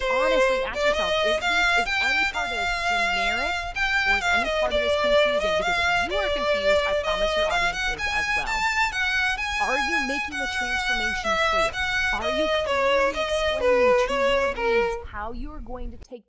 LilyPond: \new Staff \with { instrumentName = "violin" } { \time 4/4 \tempo 4 = 128 c''4. d''8 dis''4 f''4 | g''4 f''2. | g''4 f''8 dis''8 d''4. dis''8 | f''4 d''2 dis''4 |
f''8 fis''8 gis''4 a''4 fis''4 | gis''2 fis''2 | e''4 fis''4 dis''4 cis''4 | dis''4 b'4 cis''4 ais'4 | }